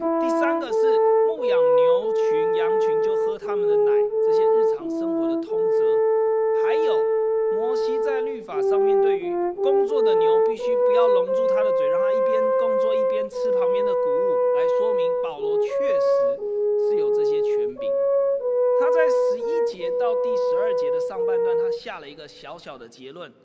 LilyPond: \new Staff \with { instrumentName = "horn" } { \time 4/4 \tempo 4 = 88 e'4 a'4 b'4 a'4~ | a'4 gis'4 a'4 e'4 | a'1~ | a'8 g'4 f'8 g'8 a'4 b'8~ |
b'8 c''2. b'8~ | b'2~ b'8 gis'8 cis''4 | gis'2 cis''4 b'4~ | b'8 ais'8 b'2 ais'4 | }